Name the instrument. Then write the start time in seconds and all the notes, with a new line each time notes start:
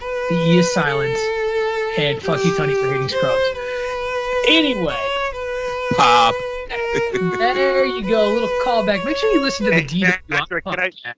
violin
0.00 B4
0.85 A4
2.22 G4
3.11 C5
3.53 B4
4.88 C#5
5.32 B4
6.70 A#4
7.12 F#4
8.03 B4
8.94 C#5
9.60 B4